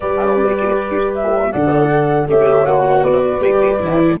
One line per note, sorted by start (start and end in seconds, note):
0.00 1.53 G3
0.00 1.52 G4
0.00 1.51 B4
0.00 1.13 D5
1.15 1.51 E5
1.51 2.26 D3
1.51 2.28 A4
1.51 2.27 D5
1.51 2.27 F#5
2.26 2.64 A3
2.26 2.65 G4
2.26 3.02 C#5
2.26 2.65 E5
2.65 3.02 A#3
2.65 3.41 F#4
2.65 3.03 F#5
3.02 3.40 B3
3.02 4.16 B4
3.02 4.17 D5
3.40 3.78 G3
3.40 3.78 G4
3.79 4.17 E3
3.79 4.17 E4